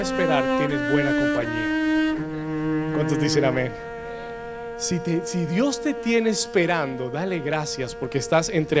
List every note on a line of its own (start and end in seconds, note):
0.00 0.69 C4
0.69 1.41 D4
1.44 2.15 D#4
2.18 3.56 D#3
3.56 8.74 A#3